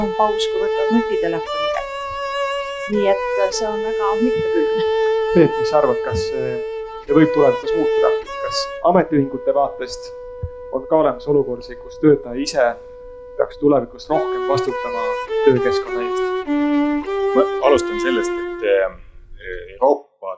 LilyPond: \new Staff \with { instrumentName = "violin" } { \time 4/4 \tempo 4 = 102 a'2~ a'8 d''8 cis''4~ | cis''4 b'4 a'2~ | a'1 | b'4 a'4 cis''4 b'4~ |
b'1~ | b'1 | fis'4 b'4 a'8 g'8 fis'4 | d'4 g'4 f'2 | }